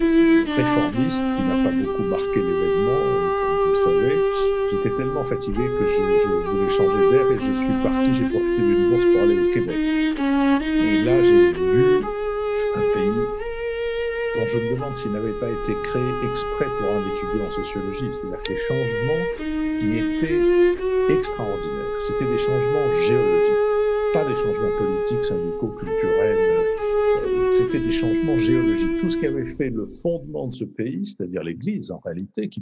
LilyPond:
\new Staff \with { instrumentName = "viola" } { \time 4/4 \tempo 4 = 65 e'8 d'8 c'4 g'2~ | g'2 gis'4 g'4 | c'4 f'4. dis'8 cis'8 dis'8 | f'8 fis'8 gis'4. ais'4. |
gis'1 | ais'4 dis'4 f'8 fis'8 gis'4~ | gis'1 | a'4 gis'8 fis'8 e'2 | }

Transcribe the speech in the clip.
réformiste qui n'a pas beaucoup marqué l'événement, euh, comme vous le savez. J'étais tellement fatigué que je, je voulais changer d'air et je suis parti, j'ai profité d'une bourse pour aller au Québec. Et là, j'ai vu un pays dont je me demande s'il n'avait pas été créé exprès pour un étudiant en sociologie. C'est-à-dire que les changements y étaient extraordinaires. C'était des changements géologiques pas des changements politiques, syndicaux, culturels, euh, euh, c'était des changements géologiques. Tout ce qui avait fait le fondement de ce pays, c'est-à-dire l'Église en réalité, qui